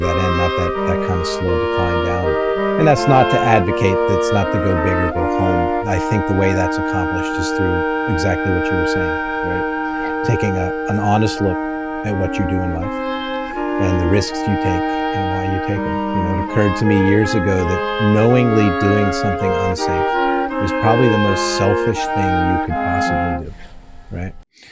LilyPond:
<<
  \new Staff \with { instrumentName = "flute" } { \time 4/4 \tempo 4 = 82 dis''2 d''4 dis''4 | f''4 d''4 dis''4 f''4 | g''1~ | g''1~ |
g''4. gis''2 g''8~ | g''4. ais''4 gis''4.~ | gis''4 f''2 g''4 | gis''2 g''4 f''4 | }
  \new Staff \with { instrumentName = "oboe" } { \time 4/4 c''4 ais'2. | c''4 ais'4. a'8 ais'4~ | ais'1~ | ais'1~ |
ais'4. c''4 ais'4.~ | ais'2~ ais'8 c''8 gis'4 | c''4 cis''4. c''8 ais'4 | c''2 ais'4 gis'4 | }
  \new Staff \with { instrumentName = "clarinet" } { \time 4/4 g'2 f'4 g'4 | f'2 dis'4 f'4 | dis'1~ | dis'1~ |
dis'2~ dis'8 f'4 dis'8~ | dis'1 | gis'2. g'8 f'8 | dis'4 f'4 dis'4 c'4 | }
  \new Staff \with { instrumentName = "bassoon" } { \time 4/4 c'4 g8 gis8 ais4 dis8 g8 | a4 ais4 c'4 d'4 | dis'2 dis2~ | dis2.~ dis8 dis'8~ |
dis'8 cis'4 c'4 d'4 dis'8~ | dis'4. g4 gis8 ais8 c'8 | gis4 cis'4. ais8 dis'8 cis'8 | c'8 ais8 gis8 ais8 dis'4 gis8 f8 | }
>>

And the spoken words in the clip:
that end, not that that kind of slow decline down. And that's not to advocate that's not to go big or go home. I think the way that's accomplished is through exactly what you were saying, right? Taking a an honest look at what you do in life and the risks you take and why you take them. You know, it occurred to me years ago that knowingly doing something unsafe is probably the most selfish thing you could possibly do, right?